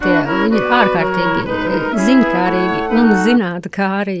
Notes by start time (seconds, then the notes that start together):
0.00 D4 F#4 B4
0.23 C#4 E4 A#4 C#5
0.49 B3 F#4 B4 D5
0.97 F#3 A#4 C#5
1.21 E4
1.44 G#3 D#4 B4
1.71 A#4
1.91 C#4 E4 G#4 E5
2.19 B3
2.41 A3 C#5 F#5
2.87 D#4 B4
3.01 F#4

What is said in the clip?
tie, viņi ir ārkārtīgi eh, ziņkārīgi un arī,